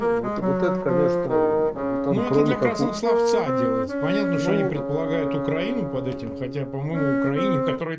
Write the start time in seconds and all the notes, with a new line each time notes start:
0.00 A#3
0.22 G#3
0.40 F#3
0.87 F3
1.28 D#3
1.74 C#3
2.15 G#3
3.03 A#3
3.44 C4
3.87 C#4
4.72 C#3
6.92 C#4
7.34 C4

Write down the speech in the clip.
вот, вот это, конечно... Там, ну, это для как... красного словца делается. Понятно, что ну, они предполагают Украину под этим, хотя, по-моему, Украине, которая